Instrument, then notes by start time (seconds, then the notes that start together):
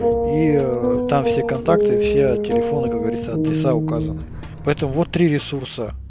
tuba
0.00 A#3
0.81 B3
1.22 A#3
1.66 G#3
2.48 A#3
3.30 D#3